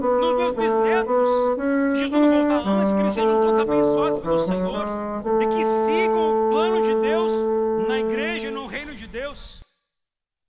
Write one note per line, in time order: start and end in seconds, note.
0.00 0.52 B3
0.56 1.05 A3
1.05 1.56 B3
1.56 2.08 C#4
2.10 2.63 D4
2.64 3.14 G3
3.14 3.65 A3
3.65 4.17 D3
4.23 4.46 E3
4.46 4.71 F#3
4.71 5.23 G#3
5.23 8.62 A3